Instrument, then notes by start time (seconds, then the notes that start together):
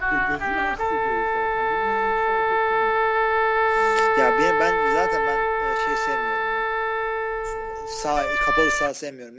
oboe
0.00 F#4
0.39 G4
0.78 A4
8.15 D5